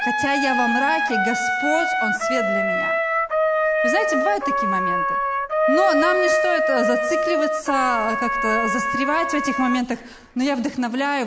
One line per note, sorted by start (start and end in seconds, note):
0.00 1.09 G#5
1.10 2.19 F#5
2.19 3.28 E5
3.29 4.38 D#5
4.40 5.49 C#5
5.49 7.65 D#5
7.65 9.83 C#5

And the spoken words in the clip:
хотя я во мраке, Господь, Он свет для меня. Вы знаете, бывают такие моменты. Но нам не стоит зацикливаться, как-то застревать в этих моментах, но я вдохновляю